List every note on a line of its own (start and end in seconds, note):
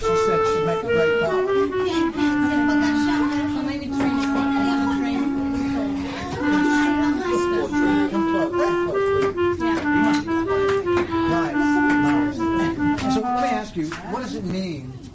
0.01 0.85 A4
0.85 1.27 A#4
1.27 1.46 F#4
1.46 1.67 G4
1.68 1.89 F#4
1.89 2.11 E4
2.14 3.83 D4
3.83 6.38 C#4
6.38 7.21 D4
7.21 7.64 F4
7.69 8.10 D4
8.10 8.49 E4
8.49 8.90 F4
8.90 9.33 G4
9.34 9.55 F4
9.57 9.78 E4
9.80 10.23 D4
10.23 10.45 E4
10.45 10.83 G4
10.83 11.04 F4
11.07 11.49 E4
11.49 12.34 D4
12.35 12.75 E4
12.75 12.96 D4
12.99 13.19 C4
13.19 13.62 B3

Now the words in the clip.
She said she'd make a great pilot. Maybe training. I want, I want to train. sport training. Come close. Come close, please. Yeah. Nice. Nice. So let me ask you, what does it mean